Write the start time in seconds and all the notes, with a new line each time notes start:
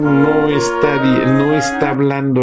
0.00 A#2 C#4 F4 A#4
0.48 A#3 F4 A#4 C#5
0.97 C4 D#4 D#5
1.21 G#4
1.44 C#4 F5
1.70 D#4 F#5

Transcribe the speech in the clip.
no está, no está hablando